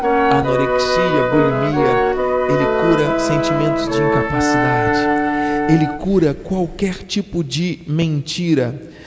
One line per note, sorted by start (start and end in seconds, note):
0.00 0.44 A#3
0.00 0.43 C#4
0.00 0.43 C#5
0.00 0.43 F#5
0.43 1.29 B3
0.43 1.29 F#4
0.43 1.71 B4
0.43 1.50 D#5
1.29 1.50 A#3
1.29 1.72 G#4
1.50 1.73 G#3
1.50 1.71 E5
1.71 2.15 A#3
1.71 3.01 F#4
1.71 2.14 C#5
1.71 2.14 F#5
2.14 2.58 B3
2.14 3.86 B4
2.14 3.00 D#5
2.58 3.01 A3
3.01 3.88 G#3
3.01 4.29 E4
3.01 3.86 E5
3.86 4.27 A3
3.86 6.00 A4
3.86 4.29 C#5
4.27 5.99 D3
4.27 6.01 D4
4.27 6.03 F#5